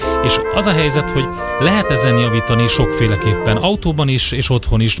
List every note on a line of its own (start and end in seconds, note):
0.00 0.90 A3
0.00 0.44 C4
0.00 0.43 E4
0.00 0.43 A4
0.43 0.89 E4
0.43 1.34 A4
0.43 1.34 C5
0.93 1.36 F3
0.93 2.73 F4
1.36 1.82 A#3
1.36 1.80 A#4
1.36 1.82 D5
1.80 2.27 A3
1.80 2.26 C5
1.80 2.25 D#5
2.25 2.71 A#3
2.25 3.19 A#4
2.25 2.71 D5
2.71 3.16 D#3
2.71 3.18 G4
2.71 3.62 C5
3.18 3.63 F3
3.18 3.39 F4
3.18 3.63 A4
3.39 3.62 D#4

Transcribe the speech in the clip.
És az a helyzet, hogy lehet ezen javítani sokféleképpen, autóban is, és otthon is.